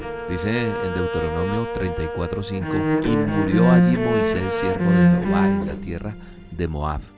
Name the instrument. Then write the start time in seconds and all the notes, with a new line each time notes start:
cello
0.00 A#3
2.60 D#3
3.06 D3
3.27 D#3
3.51 F3
3.95 A3
4.37 A#3
4.78 F3
5.24 G3